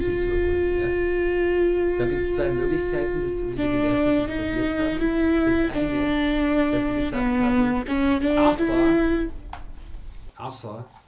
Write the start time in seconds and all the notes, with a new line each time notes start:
0.00 F4
3.57 D4
4.27 D#4
4.99 E4
5.73 D4
7.12 B3
7.87 C#4
8.20 D4
8.58 E4